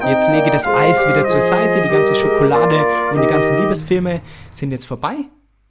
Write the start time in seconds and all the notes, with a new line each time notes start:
0.00 C4 D#4 D#5 G5
0.31 A#3 D5
0.62 G#3 F4 C5 F5
0.96 G3 G4
1.23 F3 G#4 D#5
1.89 G3 G4 A#4
2.20 G#3
2.52 A#3 F4 D5
3.14 D#3 G4 D#5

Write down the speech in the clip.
Jetzt lege das Eis wieder zur Seite, die ganze Schokolade und die ganzen Liebesfilme sind jetzt vorbei